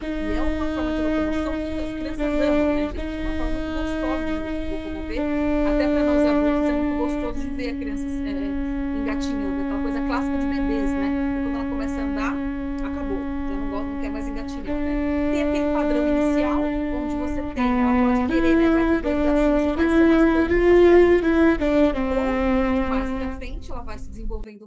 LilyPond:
\new Staff \with { instrumentName = "viola" } { \time 4/4 \tempo 4 = 82 dis'2. d'4 | dis'2. d'4~ | d'2 cis'2~ | cis'1~ |
cis'1 | d'1 | b4 e'4 d'4 e'4 | f'4 e'8 d'8 c'2 | }